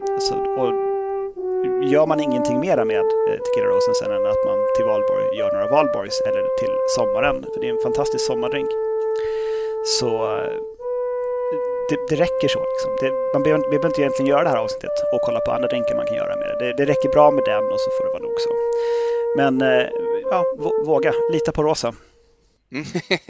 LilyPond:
\new Staff \with { instrumentName = "horn" } { \time 4/4 \tempo 4 = 89 g'2 fis'4 d'4 | a'4 b'4 c''2 | d''4 c''2 a'4~ | a'1 |
b'2 c''2~ | c''2 d''2~ | d''4 c''2 ais'4~ | ais'4 a'8 ais'8 c''8 a'8 ais'4 | }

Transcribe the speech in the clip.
Så, och gör man ingenting mera med eh, Tequila Rosen sen än att man till valborg gör några valborgs eller till sommaren, för det är en fantastisk sommardrink. Så det, det räcker så. Liksom. Det, man behöver, behöver, inte egentligen göra det här avsnittet och kolla på andra drinkar man kan göra med det. det. Det räcker bra med den och så får det vara nog så. Men eh, ja, våga, lita på Rosa. Mm.